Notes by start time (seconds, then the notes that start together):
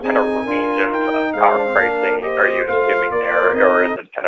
0.00 C4 D#4 G#4 G#5
0.42 D4 F4 A#4
0.90 D#4 G5
1.10 D#4
1.32 G#3 C5 F5
1.57 D4
1.66 C4
1.77 A#3 D4 A#4
2.21 G4 C5 D#5
2.67 A3 F4 F5
3.10 A#3 A#4 D5
3.52 C4 D#4 D#5
3.77 A4